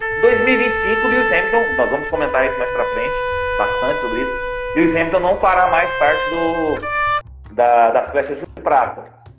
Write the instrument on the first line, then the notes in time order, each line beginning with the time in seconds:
oboe
0.00 A4
2.14 B4
5.51 C5
6.81 D5